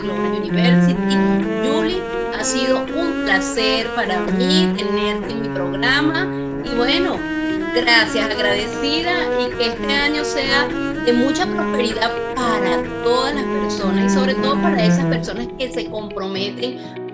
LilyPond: \new Staff \with { instrumentName = "cello" } { \time 4/4 \tempo 4 = 126 gis4 f4 g4 a4 | ais4 c'4 cis'4. c'8 | ais8 gis8 fis4 gis4 cis4~ | cis2 cis'4 dis'4 |
e'8 dis'8 cis'8 b8 ais4 b4 | ais8 gis8 ais4 b8 cis'8 dis'4 | gis4 ais4 b4 ais4 | gis4 g4 gis8 g8 f8 e8 | }